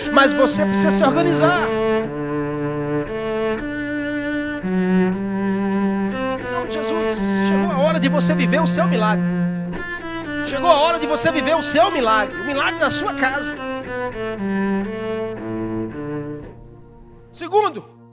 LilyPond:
\new Staff \with { instrumentName = "cello" } { \time 4/4 \tempo 4 = 117 d'4 g4 d4 a4 | d2 a4 d'4~ | d'4 fis4 g2 | c'8 b8 a4 g4 f4~ |
f2. f'8 e'8 | d'8 c'8 ais4 c'8 d'8 e'8 c'8 | f'8 e'8 d'8 cis'8 d'8 c'8 b8 a8 | g4 a4 a,4 d4 | }